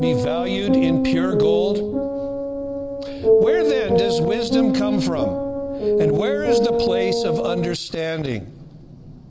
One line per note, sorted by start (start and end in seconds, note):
0.00 0.65 B3
0.67 1.29 C4
1.29 1.92 G#3
1.92 3.21 C#4
3.23 3.87 A3
3.88 4.50 A#3
4.50 5.14 C4
5.17 5.79 C#4
5.79 6.44 G#3
6.44 7.73 A#3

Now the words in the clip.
be valued in pure gold. Where then does wisdom come from? And where is the place of understanding?